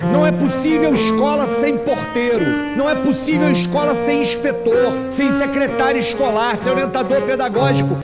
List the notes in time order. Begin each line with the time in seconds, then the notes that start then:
0.00 F3
0.46 C4
0.68 A#3
0.95 A3
1.43 A#3
1.87 D#4
2.37 D4
2.83 C4
3.32 F3
3.77 A#3
4.74 C4
5.20 C#4
5.68 A#3
6.14 G#3
6.62 F#3
7.08 G#3
7.57 C#3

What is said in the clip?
Não é possível escola sem porteiro, não é possível escola sem inspetor, sem secretário escolar, sem orientador pedagógico.